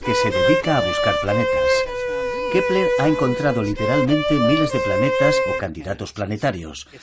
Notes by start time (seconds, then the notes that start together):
0.03 B4
0.31 C5
0.63 D5
1.27 C5
1.86 B4
3.76 C5
4.08 D5
4.69 C5